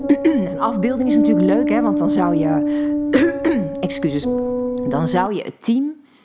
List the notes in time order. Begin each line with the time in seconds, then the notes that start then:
0.00 C#4
1.05 D4
3.16 C#4
4.22 B3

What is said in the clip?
een afbeelding is natuurlijk leuk, hè, want dan zou je. excuses. Dan zou je het team